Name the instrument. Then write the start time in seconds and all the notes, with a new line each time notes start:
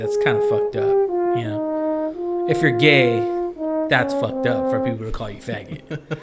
horn
0.00 G#4
0.73 G4
1.07 F4
1.42 D#4
2.13 F4
3.56 D#4
3.93 C#4
4.26 C4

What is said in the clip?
That's kind of fucked up. You know, if you're gay, that's fucked up for people to call you faggot.